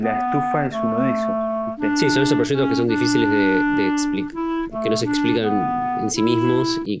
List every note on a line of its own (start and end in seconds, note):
0.00 0.70 B3
0.70 1.77 A3
1.77 2.49 D4
2.49 2.86 C#4
2.86 4.30 D4
4.32 4.68 E4
4.69 5.02 A3
5.02 5.39 D4
5.40 6.12 B3
6.13 6.85 E4